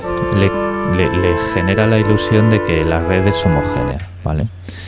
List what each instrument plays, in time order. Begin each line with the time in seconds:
0.00 bassoon F3, clarinet F4, oboe A4, flute D5
0.50 bassoon G3
0.97 bassoon A3, clarinet E4, flute C5
1.49 flute B4
1.97 bassoon D3, clarinet F4
2.94 bassoon E3, clarinet E4, oboe G#4
3.43 clarinet D4